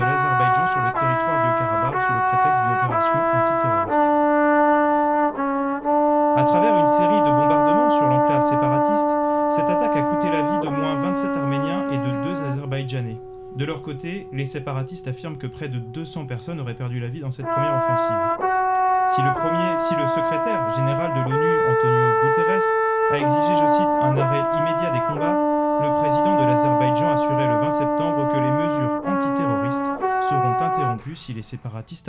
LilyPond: \new Staff \with { instrumentName = "trombone" } { \time 4/4 \tempo 4 = 62 fis'4 e'4 fis'4 e'4 | d'4. cis'8 d'2~ | d'2. cis'4~ | cis'4 fis'2.~ |
fis'2 e'4 fis'4 | e'2 a'2 | d'4 e'4 d'2~ | d'2 cis'4 fis'4 | }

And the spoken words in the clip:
l'Azerbaïdjan sur le territoire du Haut-Karabakh sous le prétexte d'une opération antiterroriste. À travers une série de bombardements sur l'enclave séparatiste, cette attaque a coûté la vie d'au moins 27 Arméniens et de deux Azerbaïdjanais. De leur côté, les séparatistes affirment que près de 200 personnes auraient perdu la vie dans cette première offensive. Si le, premier, si le secrétaire général de l'ONU, Antonio Guterres, a exigé, je cite, un arrêt immédiat des combats, le président de l'Azerbaïdjan assurait le 20 septembre que les mesures antiterroristes seront interrompues si les séparatistes